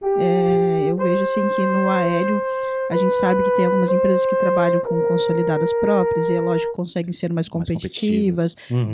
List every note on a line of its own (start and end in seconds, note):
0.01 0.98 G4
0.98 2.91 C5
2.91 3.87 B4
3.87 4.84 C5
4.85 6.77 A#4